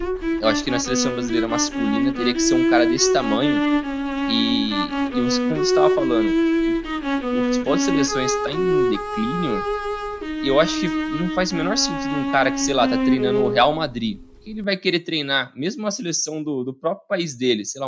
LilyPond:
\new Staff \with { instrumentName = "viola" } { \time 4/4 \tempo 4 = 141 fis'8 e'8 d'8 cis'8 b4 e'8 d'8 | cis'4 b8 e'4. fis'8 cis'8 | d'4 cis'2 d'8 cis'8 | b4 fis'4 e'2 |
dis'8 cis'8 b4 cis'4 gis'4 | fis'4 gis'2. | dis'2. cis'4~ | cis'2 c'4 gis4 | }